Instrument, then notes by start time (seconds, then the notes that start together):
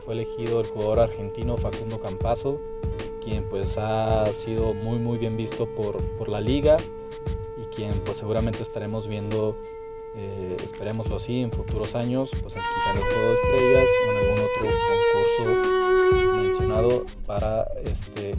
violin
0.00 A4
12.56 A#4
13.00 B4
14.65 A#4
15.44 F#4